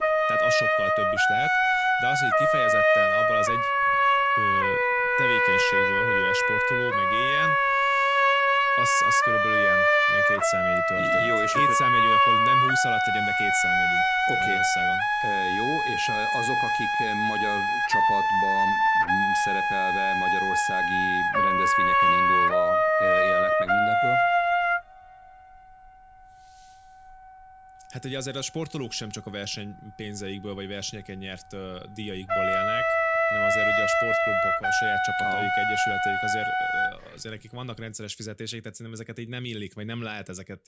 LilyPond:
\new Staff \with { instrumentName = "trumpet" } { \time 4/4 \tempo 4 = 52 dis''4 fis''4 dis''4 cis''4 | b'2 cis''2 | d''4 e''4 cis''4 fis''4~ | fis''4 gis''2~ gis''8 a''8~ |
a''8 gis''2 cis''4 dis''8~ | dis''8 f''4 fis''2~ fis''8~ | fis''1 | e''2 fis''2 | }